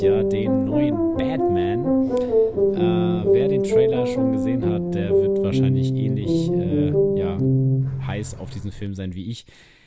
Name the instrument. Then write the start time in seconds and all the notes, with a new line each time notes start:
tuba
0.00 G3
0.45 C4
0.71 D4
0.91 E4
1.15 C4
1.37 F4
1.84 C4
2.10 B3
2.29 A3
2.56 G3
2.76 F3
3.24 G3
3.69 A3
3.92 B3
4.15 C4
4.62 F3
5.08 G3
5.51 C3
6.25 E3
6.46 F3
6.69 D3
6.92 G3
7.37 C3